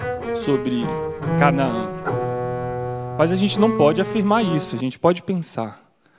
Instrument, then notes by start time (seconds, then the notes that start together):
double bass
0.00 B3
0.23 A#3
0.41 G#3
0.82 D#3
1.26 E3
1.65 F#3
2.09 B2
3.56 A3
3.97 G#3
4.39 F#3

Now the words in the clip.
sobre Canaã. Mas a gente não pode afirmar isso, a gente pode pensar.